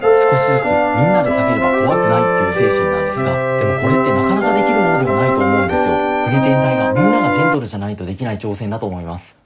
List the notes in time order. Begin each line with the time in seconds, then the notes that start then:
0.00 A3 A4 C5 F5
0.62 B3 D4 D5
1.25 C4 E4 E5
1.56 F4 C5
1.72 G4
1.89 F3 A4 D5
2.52 G3 G4 B4
3.15 C3 C5 E5
3.78 C4 G4
4.40 B3 D4 F5
5.04 C4 E5
5.40 F5
5.68 B3 D4 G5
6.32 C4 D#4 C5
6.94 D4 F4 F5
7.24 B4